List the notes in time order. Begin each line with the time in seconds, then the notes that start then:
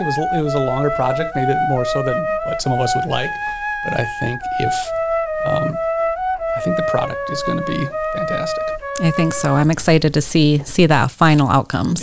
0.00 G#5
0.18 F#5
0.44 E5
1.31 F#5
1.75 D#5
2.38 E5
2.63 F#5
3.07 G#5
4.40 F#5
4.84 E5
5.26 D#5
5.71 E5
6.15 F#5
6.38 E5
6.59 D#5
7.02 C#5
7.90 D#5
8.80 C#5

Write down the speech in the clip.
It was it was a longer project, maybe more so than what some of us would like, but I think if um, I think the product is going to be fantastic. I think so. I'm excited to see see the final outcomes.